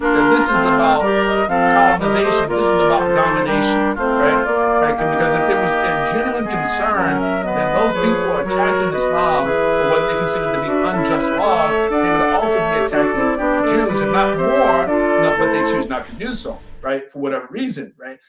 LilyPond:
<<
  \new Staff \with { instrumentName = "flute" } { \time 4/4 \tempo 4 = 121 ais'4 c''4 d''8 dis''8 f''4 | dis''4 d''4 c''4 ais'4 | c''4 d''4 dis''2~ | dis''2 fis''8 e''8 dis''4 |
cis''2 dis''4 e''4~ | e''1 | fis''4 e''4 d''2~ | d''4 e''4 d''4 c''4 | }
  \new Staff \with { instrumentName = "oboe" } { \time 4/4 f'2 ais'4 a'4 | ais'8 c''8 ais'4 a'4 g'4 | f'2 g'2~ | g'4 gis'4 ais'4 b'4~ |
b'4 ais'4 b'2~ | b'2 a'8 b'8 cis''4 | d''4 cis''4 a'4 g'8 a'8 | b'4 c''4 a'2 | }
  \new Staff \with { instrumentName = "clarinet" } { \time 4/4 d'4 c'4 g'4 c'4 | g'4 f'4. dis'8 d'4 | c'4 ais2.~ | ais4 b4 cis'4 b4 |
gis'4 fis'2 gis'4~ | gis'4. fis'8 e'4 a'4~ | a'4.~ a'16 g'16 fis'8 e'8 d'4 | g'2 f'4 e'4 | }
  \new Staff \with { instrumentName = "bassoon" } { \time 4/4 ais4 a4 g4 f4 | g8 a8 ais4 f4 g4 | a4 ais4 dis2~ | dis4 gis4 fis4. gis8 |
f4 fis4 b4 e4~ | e4 e'8 d'8 cis'4 a4 | d'4 a4 d'8 c'8 b8 a8 | g4 c'4 d'4 a4 | }
>>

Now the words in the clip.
That this is about colonization. This is about domination, right? Right? Because if there was a genuine concern then those people are attacking Islam for what they consider to be unjust laws. They would also be attacking Jews, if not more, you know, but they choose not to do so, right, for whatever reason, right?